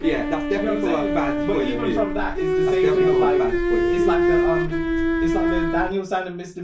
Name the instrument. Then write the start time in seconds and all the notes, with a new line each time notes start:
viola
0.01 D4
2.35 F#4
3.50 F4
4.70 E4